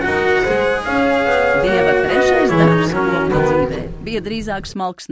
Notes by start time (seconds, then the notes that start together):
0.00 D#4 F#4 A#4 F#5
0.42 G#3 G#4 C5
0.84 C#4 C#5 F5
1.25 B3
1.65 A#3 F#4 F#5
2.07 B3 B4 D#5
2.31 A#4
2.48 E3 E4 G#4 C#5
2.68 D#4
2.90 F#3 C#4 F#4 A#4
3.29 D#3 B3 B4